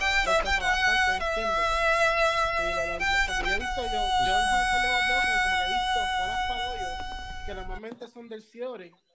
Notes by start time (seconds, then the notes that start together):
0.00 G5
0.26 E5
0.45 G5
0.60 F#5
1.19 E5
2.99 G5
3.27 F#5
3.44 G5
3.59 F#5